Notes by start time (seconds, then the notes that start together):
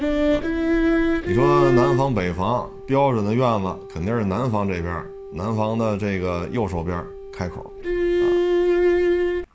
0.00 D4
0.43 E4
1.25 F4
2.02 G4
7.84 F4